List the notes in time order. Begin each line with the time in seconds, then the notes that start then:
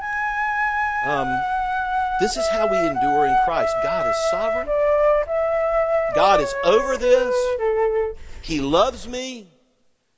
0.00 G#5
1.15 F#5
2.35 E5
2.93 F#5
3.49 E5
4.66 D5
5.26 E5
6.12 D5
6.40 C#5
7.00 B4
7.58 A4